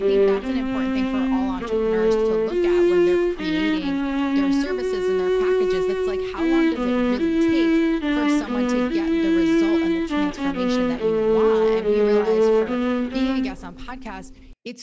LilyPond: \new Staff \with { instrumentName = "viola" } { \time 4/4 \tempo 4 = 142 g4 c'2~ c'8. ais16 | a2 f'2 | dis'4 cis'2 fis'4~ | fis'2. e'4 |
b4 e'2 d'4 | b4 e'2. | d'8 cis'8 b4 a2 | gis4 a4 b4 c'4 | }